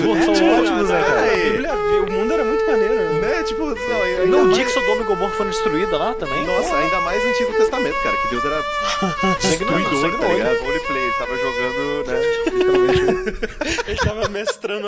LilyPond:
\new Staff \with { instrumentName = "viola" } { \time 4/4 \tempo 4 = 144 e'2 a'2 | gis'4 a'2.~ | a'4 b'4 fis'4 b'4 | a'2. cis''8 b'8 |
cis''4 b'4 a'8 b'8 cis''4 | d''2 cis''8 b'8 cis''4~ | cis''8 b'8 ais'8 b'8 cis''4 b'4~ | b'4 ais'4 fis'2 | }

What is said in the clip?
bons. são tipo, ótimos, né, cara? na Aí. Bíblia, o mundo era muito maneiro. né? Né? Tipo, não, ainda no dia mais... que Sodoma e Gomorra foram destruídas lá também. Nossa, pô, né? ainda mais Antigo Testamento, cara, que Deus era destruidor, sangue tá ligado? Roleplay, ele tava jogando, né? Literalmente. um- Ele tava mestrando